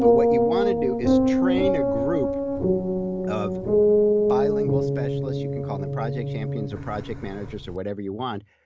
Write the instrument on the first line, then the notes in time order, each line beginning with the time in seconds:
tuba
0.00 A#3
1.04 C4
1.57 C#4
2.62 F#3
3.67 G#3
4.66 C#3